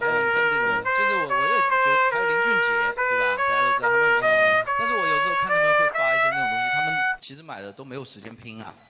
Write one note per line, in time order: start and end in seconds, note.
0.01 0.84 A#4
0.84 1.26 C5
1.29 1.70 C#5
1.70 2.11 C5
2.11 2.95 A#4
2.96 3.37 B4
3.37 3.79 C#5
3.82 4.21 A#4
4.21 4.63 D#5
4.66 5.48 C#5
5.48 5.90 D5
5.94 6.31 E5
6.31 7.16 F#5